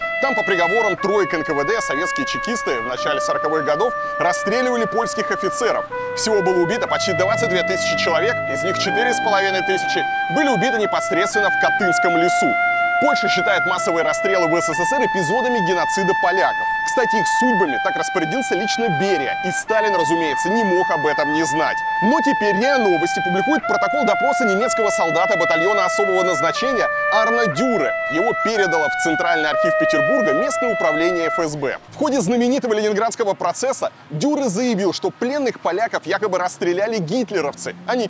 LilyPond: \new Staff \with { instrumentName = "trumpet" } { \time 4/4 \tempo 4 = 61 e''4 cis''2 d''4~ | d''2 b'4 e''4~ | e''4 g''2 e''8 g''8 | f''2 e''4 a''4~ |
a''2 g''2 | a''2. g''4 | f''4 e''2 d''4 | e''4 fis''4 dis''4 e''4 | }